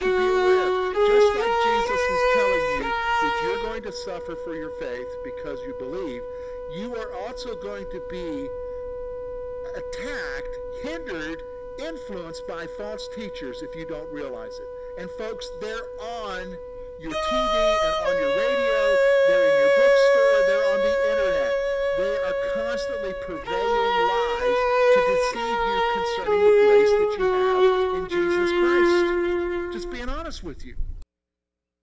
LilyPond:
\new Staff \with { instrumentName = "violin" } { \time 4/4 \tempo 4 = 64 fis'4 gis'8 ais'8 b'4 ais'4 | b'1~ | b'1~ | b'1~ |
b'2~ b'16 dis''4 cis''8.~ | cis''1~ | cis''4 ais'4 b'4 ais'4 | gis'4 fis'4 f'2 | }